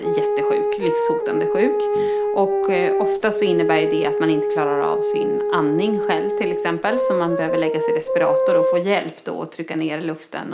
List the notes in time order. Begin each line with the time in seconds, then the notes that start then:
0.01 G#4
0.80 A#4
1.20 G#4
2.38 G4
3.22 G#4
6.86 C5
7.25 C#5
7.46 C5
7.64 A#4
8.05 C5